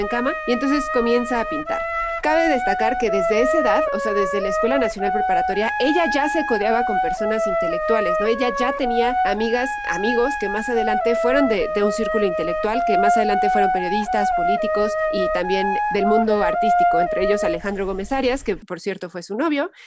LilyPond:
\new Staff \with { instrumentName = "flute" } { \time 4/4 \tempo 4 = 109 dis''2. e''4 | fis''4. e''8 dis''4 cis''4 | dis''8 e''8 fis''4 gis''2 | fis''4 e''4 dis''4 cis''4 |
fis''4 gis''2~ gis''8 fis''8 | e''4 dis''2 f''4 | fis''4 gis''8 fis''8 f''8 dis''4. | gis''4 f''8 dis''8 f''4 dis''4 | }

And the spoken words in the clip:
en cama y entonces comienza a pintar. Cabe destacar que desde esa edad, o sea, desde la Escuela Nacional Preparatoria, ella ya se codeaba con personas intelectuales, ¿no? Ella ya tenía amigas, amigos que más adelante fueron de, un círculo intelectual, que más adelante fueron periodistas, políticos y también del mundo artístico, entre ellos Alejandro Gómez Arias, que por cierto fue su novio,